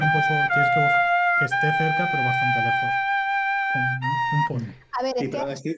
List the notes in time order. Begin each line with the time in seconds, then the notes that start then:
0.00 G5
0.49 F5
1.50 G5
4.01 A#5